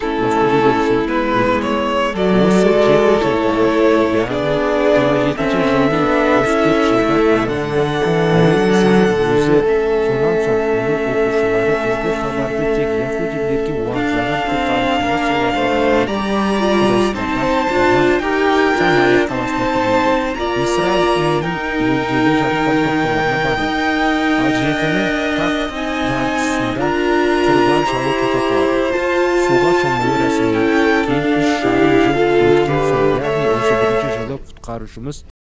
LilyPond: <<
  \new Staff \with { instrumentName = "violin" } { \time 4/4 \tempo 4 = 56 a'4 b'8 cis''8 d''4 cis''4 | d''4 e''2 fis''4~ | fis''4 e''2.~ | e''4 f''2 ais''4 |
a''4 g''4 a''4 ais''4 | g''1 | gis''4 ais''2 a''4~ | a''8 g''8 f''2 e''4 | }
  \new Staff \with { instrumentName = "violin" } { \time 4/4 e'2 a'2 | gis'4 a'2.~ | a'1~ | a'2 ais'8 c''8 d''4 |
c''4 ais'4 c''4 d''4 | ais'2 dis''2~ | dis''4 ais'4 c''2 | a'4. g'8 a'8 b'8 cis''4 | }
  \new Staff \with { instrumentName = "viola" } { \time 4/4 cis'4 b4 fis'4 e'4 | d'4 cis'8 d'8 e'4 d'4~ | d'4 cis'2.~ | cis'4 d'2 g'8 f'8 |
dis'8 f'8 g'8 f'8 dis'4 f'4 | dis'2 ais'2 | dis'4 f'4 g'4 f'4 | e'4 d'8 e'8 f'8 g'8 a'4 | }
  \new Staff \with { instrumentName = "cello" } { \time 4/4 a4 gis4 fis8 gis8 a4 | b4 c'8 b8 cis'8 a8 d8 e8 | fis8 d8 a2.~ | a4 d'8 c'8 ais8 a8 g4 |
c'8 d'8 dis'8 d'8 c'4 ais4 | dis'4 dis4 dis'4 d'4 | c'4 d'4 e'4 f'4 | cis'4 d'4 d4 a4 | }
>>